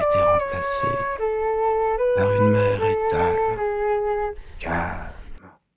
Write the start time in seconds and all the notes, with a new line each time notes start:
0.00 D5
0.39 C#5
1.18 A4
1.97 B4
2.78 A4
3.56 G#4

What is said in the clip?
été remplacé par une mer étale, calme,